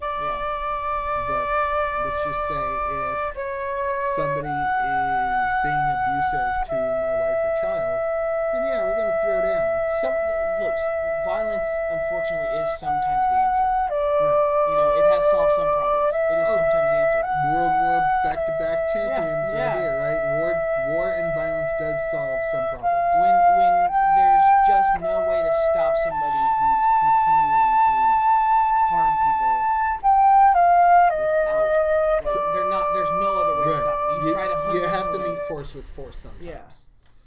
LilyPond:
\new Staff \with { instrumentName = "flute" } { \time 4/4 \tempo 4 = 54 d''2. cis''4 | fis''2 e''2~ | e''2.~ e''8 fis''8~ | fis''8 d''2 e''4 fis''8~ |
fis''8 e''2.~ e''8~ | e''8 f''4 g''4 e''4 a''8~ | a''2. g''8 f''8 | dis''4 d''2. | }